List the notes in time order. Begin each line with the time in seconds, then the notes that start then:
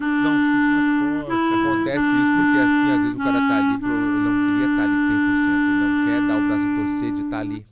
0.00 D4
1.26 E4
1.93 D4
3.16 C#4
3.79 D4